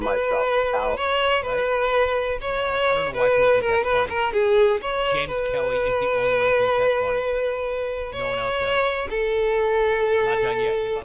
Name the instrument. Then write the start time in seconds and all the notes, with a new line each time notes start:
violin
0.01 B4
0.96 C#5
1.42 B4
2.41 C#5
3.14 B4
3.61 A#4
3.83 B4
4.09 A#4
4.32 G#4
4.81 C#5
5.27 B4
8.12 C#5
9.10 A4